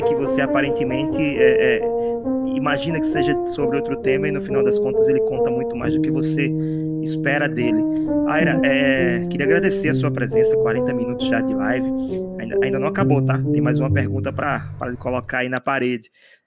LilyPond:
\new Staff \with { instrumentName = "tuba" } { \time 4/4 \tempo 4 = 134 ais8 c'8 d'8 ais8 dis'8 cis'8 a4 | ais4 c'4 cis'8 dis'8 f'4 | ais4 g4 gis4 a4 | ais4 dis2.~ |
dis4 dis'4 d'4 c'4 | f4 g4 c4 a4 | b4 c'2 fis4 | g4 c4 d4 g,4 | }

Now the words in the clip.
Que você aparentemente é, é, imagina que seja sobre outro tema e no final das contas ele conta muito mais do que você espera dele. Aira, é, queria agradecer a sua presença, 40 minutos já de live. Ainda, ainda não acabou, tá? Tem mais uma pergunta para colocar aí na parede.